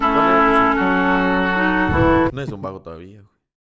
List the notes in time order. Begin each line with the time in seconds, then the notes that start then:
0.00 A3 C#4 E4 A4
0.75 F#3 F#4
1.54 D#4
1.91 E3 E4